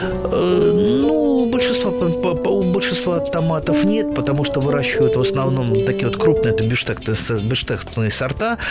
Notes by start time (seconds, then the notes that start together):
0.00 F#3
0.50 G#3
1.01 A#3
1.52 B3
3.12 C#4
3.66 D4
4.42 C#4
4.67 B3
4.93 A3
5.17 G3
5.43 F#3
5.68 G3
6.18 A3